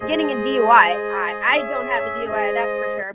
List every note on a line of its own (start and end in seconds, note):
0.00 1.52 G#3
0.00 3.02 G#4
0.00 1.50 C5
0.00 1.52 D#5
1.51 2.28 C#4
1.51 2.27 C#5
1.51 2.26 E5
2.26 3.03 G#3
2.26 3.03 C5
2.26 3.02 D#5